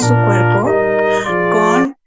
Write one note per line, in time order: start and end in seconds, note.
0.00 0.62 A#2
0.00 0.61 D4
0.00 0.63 A#4
0.07 0.63 F4
0.63 1.25 G3
0.63 1.23 D#4
0.63 1.24 A#4
0.63 1.24 D#5
1.23 1.85 F3
1.23 1.85 F4
1.23 1.85 G#4
1.23 1.85 D5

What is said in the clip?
su cuerpo con